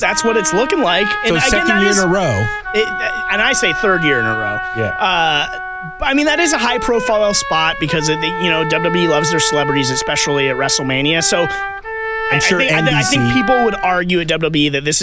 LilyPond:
\new Staff \with { instrumentName = "oboe" } { \time 4/4 \tempo 4 = 137 dis'2 gis'4 fis'4~ | fis'4 gis'4 fis'2~ | fis'1~ | fis'2~ fis'16 gis'4 a'8 b'16~ |
b'16 cis''4.~ cis''16 b'16 a'4.~ a'16~ | a'1~ | a'4. g'4. a'4~ | a'4 g'8 fis'8 g'2 | }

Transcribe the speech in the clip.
that's what it's looking like. so And again, second that year is, in a row. it, and I say third year in a row. Yeah. Uh, I mean that is a high profile spot because of the, you know WWE loves their celebrities, especially at WrestleMania. So I, I'm sure I, think, I, I think people would argue at WWE that this